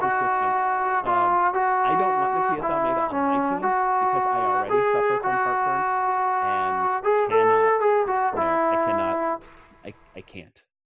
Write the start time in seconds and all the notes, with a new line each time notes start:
0.00 F#4
1.06 F4
1.54 F#4
2.62 E4
3.11 C#4
3.62 F#4
4.69 G#4
5.22 F#4
7.03 G#4
7.30 A4
7.80 G#4
8.07 F#4
8.36 E4